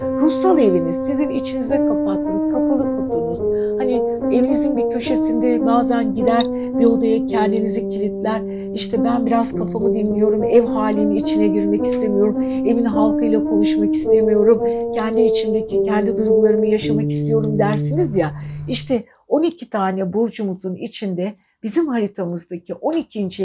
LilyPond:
\new Staff \with { instrumentName = "tuba" } { \time 4/4 \tempo 4 = 107 c'2. d'4 | dis'8 d'8 c'8 ais8 gis4 ais8 c'8 | d'8 ais8 dis'4 c'4 b4 | c'4 g2. |
c'4 f8 g8 gis8 ais8 c'8 d'8 | dis'4 b4 c'4 d'4 | dis'4 a4 ais4 a4 | g4 a4 d2 | }